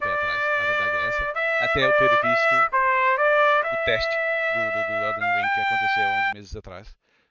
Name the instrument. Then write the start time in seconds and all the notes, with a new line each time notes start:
trumpet
0.00 D5
1.35 E5
1.80 D5
2.22 E5
2.72 C5
3.17 D5
3.63 E5
5.20 F5
5.42 G5